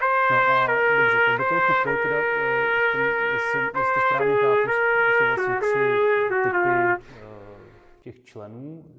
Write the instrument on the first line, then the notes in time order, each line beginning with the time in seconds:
trumpet
0.00 C5
0.68 A#4
1.38 C5
1.86 A#4
3.74 C5
4.20 G#4
4.67 A#4
5.37 F#4
5.61 G#4
6.30 F#4
6.53 F4